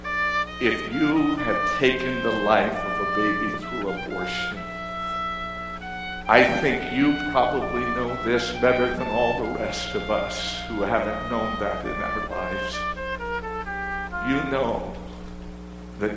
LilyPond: \new Staff \with { instrumentName = "oboe" } { \time 4/4 \tempo 4 = 132 d''4 dis''4 f''8 dis''8 d''4 | c''2 d''2 | e''8 f''16 g''16 f''4 e''2~ | e''8. fis''4 g''4 fis''4~ fis''16~ |
fis''8. d''4 e''8 f''8 g''4 a''16~ | a''8. f''2.~ f''16 | dis''2 d''4 c''4 | d''8 c''8 ais'8 a'8 g'4 f'4 | }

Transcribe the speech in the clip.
If you have taken the life of a baby through abortion, I think you probably know this better than all the rest of us who haven't known that in our lives. You know that